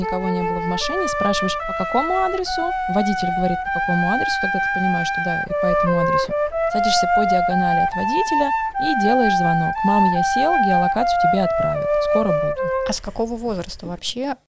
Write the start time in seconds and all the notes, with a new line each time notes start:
0.01 A4
0.80 D5
1.59 E5
2.45 F#5
3.64 G5
5.48 D5
5.86 C5
6.29 D5
6.51 E5
6.70 F5
7.49 G5
7.91 A5
8.73 G5
9.74 A5
10.14 G5
10.97 F5
11.35 E5
11.74 D5
12.55 C5